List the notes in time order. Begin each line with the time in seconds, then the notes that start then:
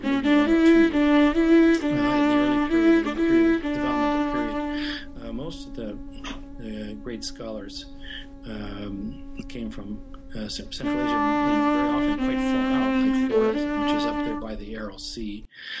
0.03 C#4
0.24 D4
0.46 E4
0.92 D4
1.34 E4
1.81 D4
2.69 E4
3.05 D4
3.16 E4
3.62 D4
4.97 C#4
10.83 D4
12.18 C4
13.30 A3
13.53 D4